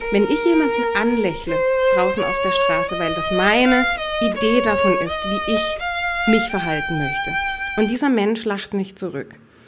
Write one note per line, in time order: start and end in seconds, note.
0.00 1.45 A#4
1.47 2.16 C5
2.16 2.88 C#5
2.88 3.61 D#5
3.63 3.97 F5
3.97 4.33 D#5
4.35 5.06 C#5
5.06 5.78 D#5
5.79 6.49 F5
6.49 7.93 G5